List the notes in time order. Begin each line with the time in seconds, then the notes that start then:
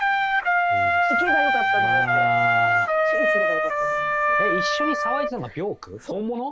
0.00 G5
0.44 F5
1.26 G5
2.07 F5
2.87 D#5
3.69 D5